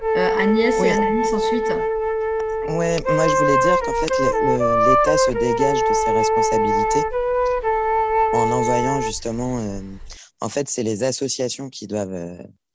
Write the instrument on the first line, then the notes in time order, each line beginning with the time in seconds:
flute
0.00 A4
3.04 C5
3.80 A#4
4.09 C5
4.32 A4
4.58 D5
5.05 C5
5.33 A#4
5.59 A4
7.11 B4
7.62 A4